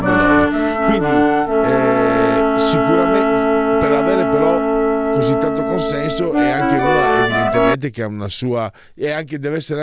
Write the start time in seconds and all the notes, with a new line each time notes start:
0.00 F#3 D4 F#4 D5
0.25 D3
0.50 A3 A4 E5
0.77 C#4
0.97 D3 D4 F#5
1.46 A3 C#4 E5
6.30 D4 F#5
6.55 C#4 E4
6.78 B3 F#4 D5
7.02 A3
7.28 G#3 B3 E5
7.52 A#3 C#4 C#5